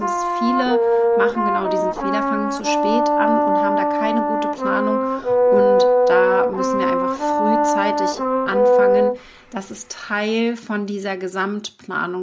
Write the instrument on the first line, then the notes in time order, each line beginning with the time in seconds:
trombone
0.00 F4
0.68 A#3
1.33 F4
1.62 D#4
1.99 C#4
2.62 D4
4.57 C4
5.22 B3
6.56 C4
7.18 D4
8.17 C4
8.50 B3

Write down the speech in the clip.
Und viele machen genau diesen Fehler, fangen zu spät an und haben da keine gute Planung. Und da müssen wir einfach frühzeitig anfangen. Das ist Teil von dieser Gesamtplanung.